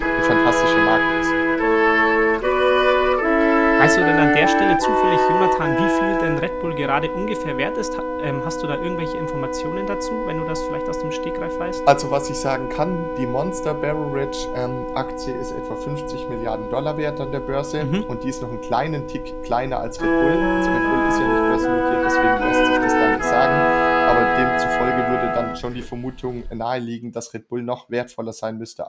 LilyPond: <<
  \new Staff \with { instrumentName = "flute" } { \time 4/4 \tempo 4 = 75 b'2 cis''4 d''4 | e''4 fis''8 g''8 a''4 gis''4 | fis''1~ | fis''1~ |
fis''1~ | fis''1~ | fis''4 gis''2 fis''4~ | fis''4 e''2. | }
  \new Staff \with { instrumentName = "oboe" } { \time 4/4 gis'2 a'4 b'4 | a'2 b'2~ | b'1~ | b'1~ |
b'1~ | b'1~ | b'2.~ b'8 fis'8 | b'8 a'8 gis'2. | }
  \new Staff \with { instrumentName = "clarinet" } { \time 4/4 e'2. fis'4 | e'4 d'8 e'8 fis'4 e'4 | dis'1~ | dis'1~ |
dis'1~ | dis'1~ | dis'4 e'2. | dis'4 b2. | }
  \new Staff \with { instrumentName = "bassoon" } { \time 4/4 e2 a4 b4 | cis'4 d'4 dis'4 e'4 | b1~ | b1~ |
b1~ | b1~ | b4 e8 fis8 gis8 a8 b4 | b,4 e2. | }
>>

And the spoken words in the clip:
eine fantastische Marke ist. Weißt du denn an der Stelle zufällig, Jonathan, wie viel denn Red Bull gerade ungefähr wert ist? Ähm, hast du da irgendwelche Informationen dazu, wenn du das vielleicht aus dem Stegreif weißt? Also was ich sagen kann, die Monster Beverage ähm, Aktie ist etwa 50 Milliarden Dollar wert an der Börse mhm. und die ist noch einen kleinen Tick kleiner als Red Bull. Also Red Bull ist ja nicht börsennotiert, deswegen lässt sich das da nicht sagen. Aber demzufolge würde dann schon die Vermutung naheliegen, dass Red Bull noch wertvoller sein müsste